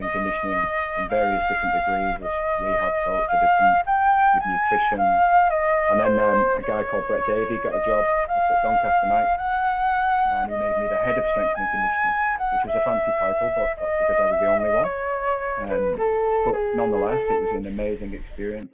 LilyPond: \new Staff \with { instrumentName = "flute" } { \time 4/4 \tempo 4 = 109 dis''2 f''2 | dis''2 f''4 g''4 | gis''4 f''4 dis''4 c''4 | cis''2 dis''4 f''4~ |
f''4 fis''2 dis''4~ | dis''4 gis''4. fis''8 e''4~ | e''4 dis''4 e''8 dis''8 cis''4~ | cis''8 b'8 a'4 gis'4 a'4 | }